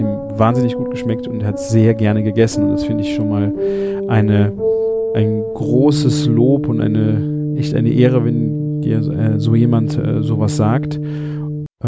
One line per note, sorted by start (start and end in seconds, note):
0.00 0.49 C#4
0.49 1.49 B3
1.49 2.51 C#4
2.53 3.55 D4
3.55 4.57 G3
4.57 5.58 A3
5.59 11.66 D3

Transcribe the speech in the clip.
ihm wahnsinnig gut geschmeckt und er hat sehr gerne gegessen und das finde ich schon mal eine ein großes Lob und eine echt eine Ehre, wenn dir äh, so jemand äh, sowas sagt. Äh,